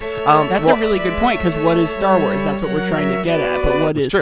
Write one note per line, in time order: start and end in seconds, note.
0.00 0.97 A3
0.00 0.64 A4
0.00 0.65 C#5
0.00 2.61 E5
0.64 1.29 B4
0.64 1.29 D5
0.98 1.30 G#3
1.29 1.95 A3
1.29 2.62 A4
1.29 3.25 C#5
1.96 2.60 G3
2.60 3.26 F#3
2.60 3.26 A#4
2.60 2.93 F#5
2.93 3.26 E5
3.25 3.89 B3
3.25 3.89 F#4
3.25 3.89 B4
3.25 3.89 D5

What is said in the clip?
Um, That's well, a really good point because what is Star Wars? That's what we're trying to get at. But what is true.